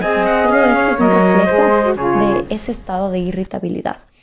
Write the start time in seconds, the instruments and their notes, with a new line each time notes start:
0.00 cello C4, saxophone G#4, flute D#5, trumpet G#5
0.25 trumpet F#5
0.48 cello C#4, trumpet F5
0.74 flute C#5
0.96 cello F#3, saxophone A#4, trumpet D#5
1.46 cello G#3, saxophone G#4, flute C5
1.83 saxophone F#4
1.96 cello C#3, saxophone F4, flute G#4, trumpet C#5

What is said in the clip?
Entonces todo esto es un reflejo de ese estado de irritabilidad.